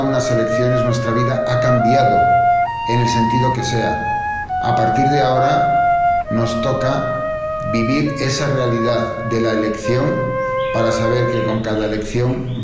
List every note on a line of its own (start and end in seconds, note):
0.00 0.88 D#5
0.88 1.33 C#5
1.34 1.78 D#5
1.79 2.65 F5
2.65 3.55 A#5
3.57 4.46 G#5
4.46 5.33 F#5
5.33 6.23 F5
6.24 8.03 D#5
8.04 9.83 C#5
9.83 11.62 C5